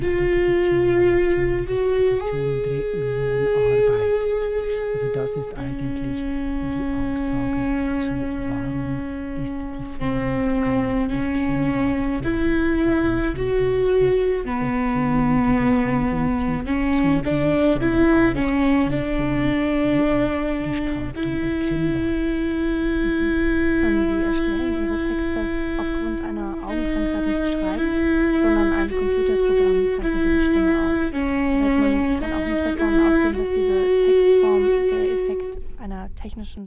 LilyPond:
\new Staff \with { instrumentName = "viola" } { \time 4/4 \tempo 4 = 54 f'4. fis'8 gis'2~ | gis'4 cis'2.~ | cis'4 c'4 cis'4 e'4 | fis'4 b2 cis'8 d'8 |
e'8 cis'8 d'2 e'4~ | e'1 | dis'4 e'4 fis'4 e'4 | cis'4 dis'8 e'8 fis'2 | }